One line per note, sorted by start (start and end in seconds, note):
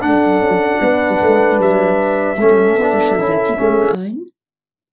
0.00 2.37 D4
0.00 0.38 D4
0.00 0.82 A4
0.00 1.59 F#5
0.38 0.78 C#4
0.81 1.20 B3
0.81 2.39 B4
1.20 1.58 A3
1.58 2.37 G3
1.58 3.95 E5
2.39 2.76 A3
2.39 2.79 C#4
2.39 3.57 A4
2.76 3.16 B3
2.76 3.18 D4
3.18 3.57 C#4
3.18 3.57 E4
3.57 3.95 A3
3.57 3.95 C#4
3.57 3.95 G#4